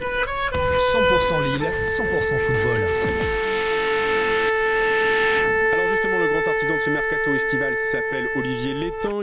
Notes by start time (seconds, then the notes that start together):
0.00 B4
0.26 C#5
0.51 B4
1.59 A4